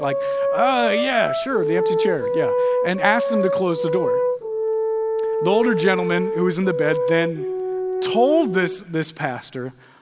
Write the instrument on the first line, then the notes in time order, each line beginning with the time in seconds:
horn
0.00 C#5
0.74 D5
1.10 E5
1.50 A4
2.18 B4
2.92 C#5
3.67 B4
4.41 A4
6.62 B4
7.35 F#4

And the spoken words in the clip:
like, uh, Yeah, sure, the empty chair, yeah. And asks him to close the door. The older gentleman who was in the bed then told this, this pastor,